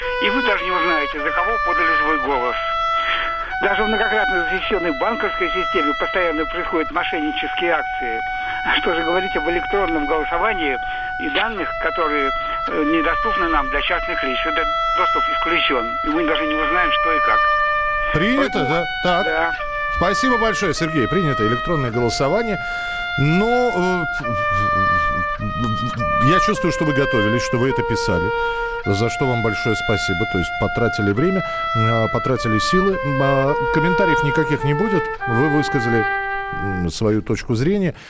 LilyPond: \new Staff \with { instrumentName = "oboe" } { \time 4/4 \tempo 4 = 52 b'8 cis''8 d''4 e''4 fis''4 | e''2 fis''2~ | fis''2 e''4 d''4 | e''2 d''2 |
fis''4 d''4 dis''4 f''4~ | f''4 d''4 dis''8 d''8 c''4 | ais'4 f''2 e''4 | d''8 c''8 ais'4 a'8 g'4. | }